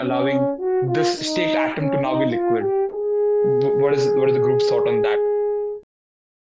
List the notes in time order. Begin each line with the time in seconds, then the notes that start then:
0.00 C#4
0.58 F#4
0.87 F4
1.16 D#4
1.76 C#4
2.03 D#4
2.30 F4
2.60 G4
2.92 G#4